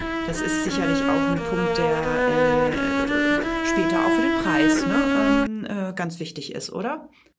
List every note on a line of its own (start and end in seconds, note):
0.00 0.33 E4
0.34 0.68 D#4
0.69 1.37 C#4
1.37 2.03 A#3
2.03 2.71 B3
2.74 3.08 C#4
3.08 3.42 D4
3.42 4.43 E4
4.43 4.78 D#4
4.79 5.47 C#4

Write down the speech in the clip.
Das ist sicherlich auch ein Punkt, der äh, später auch für den Preis ne, ähm, äh, ganz wichtig ist, oder?